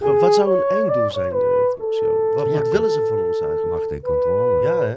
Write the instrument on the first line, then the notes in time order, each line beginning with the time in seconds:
horn
0.01 G#4
0.44 C#5
0.88 D5
1.13 C#5
1.31 B4
1.79 A4
4.03 B4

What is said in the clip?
Wa- Wat zou een einddoel zijn eh, volgens jou? Wat, Ja, wat kom. willen ze van ons eigenlijk? macht en controle. Ja, hè?